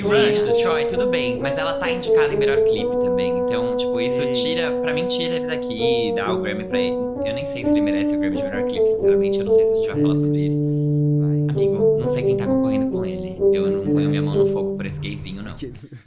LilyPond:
\new Staff \with { instrumentName = "tuba" } { \time 4/4 \tempo 4 = 130 gis4 ais4 b4 cis'4 | b8 a8 gis8 a8 b2~ | b1~ | b8 ais4 fis4 b4 cis'8~ |
cis'8 d'4. cis'8 b8 a8 g8~ | g8 a4 d2~ d8~ | d4 g8 a8 b8 g8 c'4 | fis4 g4 d4 g4 | }